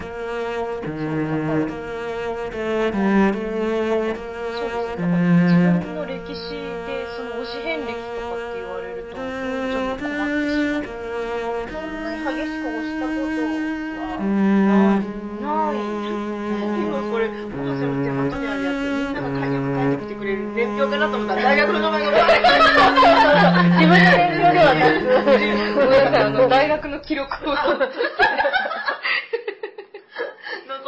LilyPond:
\new Staff \with { instrumentName = "cello" } { \time 4/4 \tempo 4 = 72 ais4 dis4 ais4 a8 g8 | a4 ais4 f4 ais4~ | ais2. c'4 | d'4 ais4 dis'2~ |
dis'4 g4 gis2~ | gis4 cis4 cis'4 cis4 | gis2. cis'4 | f4 dis4 gis4 cis4 | }